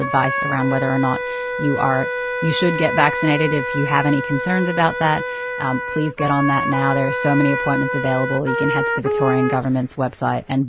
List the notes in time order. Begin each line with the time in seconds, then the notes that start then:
0.00 C#5
0.58 B4
6.17 C#5
6.72 B4
8.46 A#4
9.04 G#4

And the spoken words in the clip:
advice around whether or not you are, you should get vaccinated if you have any concerns about that, um, please get on that now. There are so many appointments available. You can head to the Victorian Government's website and